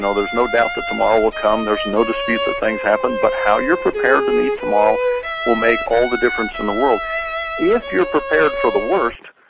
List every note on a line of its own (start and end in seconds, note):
0.00 1.30 F5
1.31 1.96 D#5
1.96 2.61 C#5
2.62 3.92 C5
3.92 4.58 G#4
4.59 5.22 B4
5.22 5.88 E5
5.90 6.53 F#5
6.53 7.81 E5
7.81 9.12 C#5